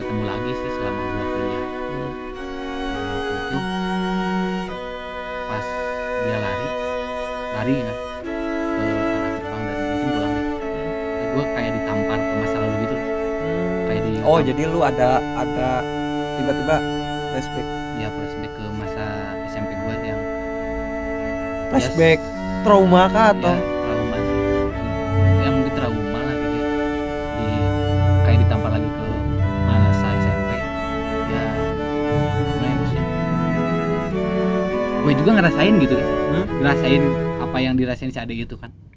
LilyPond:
<<
  \new Staff \with { instrumentName = "violin" } { \time 4/4 \tempo 4 = 51 b'2 fis''2 | dis''2. e''4 | fis''4 e''2. | fis''1 |
e''1 | d''4 e''4 fis''2~ | fis''4 e''2 fis''4 | e''4 d''4 cis''4 b'4 | }
  \new Staff \with { instrumentName = "violin" } { \time 4/4 fis'2~ fis'8 gis'8 ais'4 | b'2. a'4~ | a'1~ | a'1~ |
a'2. ais'4 | fis'8 d'8 a'2.~ | a'4 b'4 a'2~ | a'8 gis'8 fis'4 e'8 fis'8 gis'4 | }
  \new Staff \with { instrumentName = "viola" } { \time 4/4 dis'2 cis'4 fis'4~ | fis'2. e'4 | d'4 cis'2. | d'1 |
cis'1 | d'8 g'8 cis'4 d'2~ | d'2 cis'4 d'8 cis'8 | b4 a8 b8 cis'8 d'8 e'4 | }
  \new Staff \with { instrumentName = "cello" } { \time 4/4 b2 ais4 fis4 | b2. cis'4 | d'4 a2. | d1 |
a2. fis4 | b4 a4 d'4 d4~ | d4 g4 a4 d4 | e4 fis8 gis8 a4 e4 | }
>>